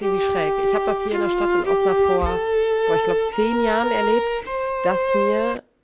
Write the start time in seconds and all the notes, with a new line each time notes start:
0.00 G4
1.12 F4
1.65 G4
2.24 A4
3.31 A#4
4.45 C5